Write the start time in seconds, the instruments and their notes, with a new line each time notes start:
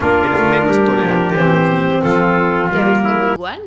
0.00 double bass A#3, saxophone D4, trumpet F4, clarinet A#4
0.36 double bass A3
0.66 double bass G3, trumpet G4
1.01 double bass F3
1.34 double bass E3, saxophone C4, clarinet C5
2.01 double bass F3, trumpet F4, clarinet A4
2.69 double bass G3, saxophone A#3, clarinet A#4
3.03 trumpet E4